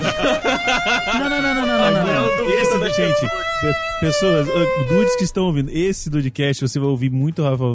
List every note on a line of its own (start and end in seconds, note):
0.00 0.41 D#5
0.41 1.22 F5
1.23 1.61 F#5
1.61 2.02 D5
2.05 2.43 C#5
2.43 2.83 B4
2.86 3.23 D5
3.23 4.04 E5
4.04 4.44 D5
4.45 4.86 C5
4.86 5.26 B4